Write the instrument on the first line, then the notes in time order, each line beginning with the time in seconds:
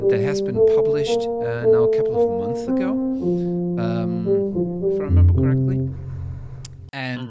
tuba
0.00 G3
0.54 A3
1.06 A#3
1.61 A3
2.13 A#3
2.67 C4
3.21 F3
4.25 G3
4.54 F3
4.81 G3
5.06 F2
5.35 C3